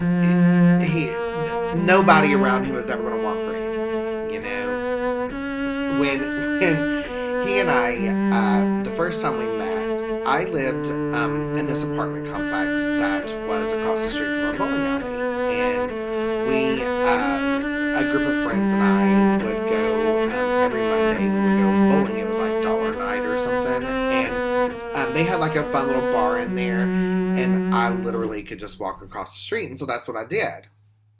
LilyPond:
\new Staff \with { instrumentName = "cello" } { \time 4/4 \tempo 4 = 68 f4 ais4 g4 a4~ | a4 b4 cis'4 d'4 | b4 g4 a2 | d2 d'4 a4 |
d'8 cis'8 b4 a4 b8 cis'8 | d'4 g4 a4 b8 a8 | g4 a4 b4 c'8 b8 | ais4 b4 fis2 | }